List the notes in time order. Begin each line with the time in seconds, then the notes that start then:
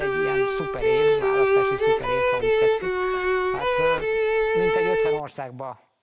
0.00 G4
0.81 A4
1.20 G4
1.79 A4
2.03 B4
2.40 A4
2.81 F#4
3.59 B4
4.00 A4